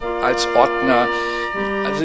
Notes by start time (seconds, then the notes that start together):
0.00 A#3 F4 D5 F5
1.00 A#5
1.53 G3 G4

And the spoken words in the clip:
als Ordner. Also